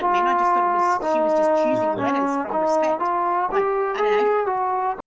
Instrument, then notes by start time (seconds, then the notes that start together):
trombone
0.00 F4
1.01 D#4
1.97 C#4
2.52 D#4
2.99 F4
3.51 G4
3.98 G#4
4.46 F#4